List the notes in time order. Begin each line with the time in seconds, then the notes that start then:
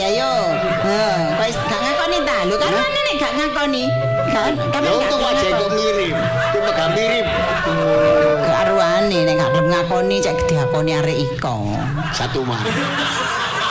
0.00 E5
1.53 D5
3.78 E5
4.55 D5
6.09 E5
7.62 D5
8.34 E5
9.12 C5
9.88 B4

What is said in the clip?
Ayo. Heeh, kok gak ngakoni ta? Lho kan mana nek gak ngakoni? Kan untung wajah kok mirip. Cuma gak mirip. Kearuane nek gak gelem ngakoni cek diakoni arek iko. Satu mah.